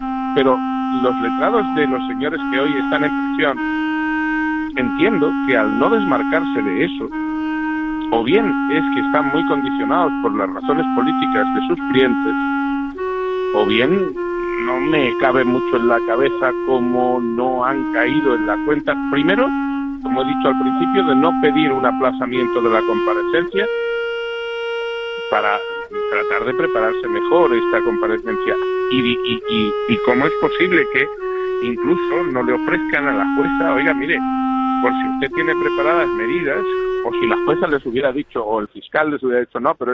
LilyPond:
\new Staff \with { instrumentName = "clarinet" } { \time 4/4 \tempo 4 = 51 c'2 cis'4 dis'4 | cis'2 dis'4 cis'4~ | cis'4 c'4 cis'4 fis'4 | f'2. dis'4 |
cis'4 c'2 f'4 | ais'2 gis'8 fis'8 f'4 | fis'4 gis'4. fis'8 f'8 dis'8 | cis'4 c'4 f'4 fis'8 f'8 | }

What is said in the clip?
pero los letrados de los señores que hoy están en prisión, entiendo que al no desmarcarse de eso, o bien es que están muy condicionados por las razones políticas de sus clientes, o bien no me cabe mucho en la cabeza cómo no han caído en la cuenta, primero, como he dicho al principio, de no pedir un aplazamiento de la comparecencia para tratar de prepararse mejor esta comparecencia. Y, y, y, y cómo es posible que incluso no le ofrezcan a la jueza, oiga, mire, por si usted tiene preparadas medidas, o si la jueza les hubiera dicho, o el fiscal les hubiera dicho, no, pero